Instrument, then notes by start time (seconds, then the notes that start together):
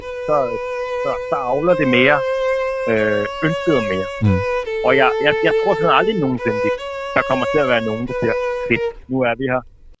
violin
0.00 B4
1.68 C5
2.96 C#5
4.25 B4
4.64 A4
6.38 B4
6.77 C#5
8.07 B4
8.73 A#4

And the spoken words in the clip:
så, så, så avler det mere øh, ønsket om mere. Mm. Og jeg, jeg, jeg tror sådan aldrig nogensinde, der kommer til at være nogen, der siger, fedt, nu er vi her.